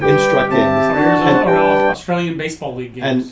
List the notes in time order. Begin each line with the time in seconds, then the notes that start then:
0.00 G3 G4 B4 G5
0.49 C4 E5 A5
0.95 D4 F#4 D5
1.23 C5
1.45 G3 D4 B4 G5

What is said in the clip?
instruct games. or Arizona and- or Aus- Australian baseball league games.